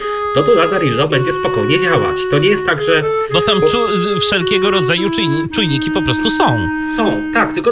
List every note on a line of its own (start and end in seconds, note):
0.00 1.08 G#4
1.10 2.73 F#4
2.75 3.00 G#4
3.00 3.27 A4
3.28 4.37 G#4
4.37 4.91 F#4
4.93 5.47 E4
5.48 7.64 D#4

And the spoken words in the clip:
to to Lazarillo będzie spokojnie działać. To nie jest tak, że Bo tam Bo- czu, wszelkiego rodzaju czujni- czujniki po prostu są. Są, tak, tylko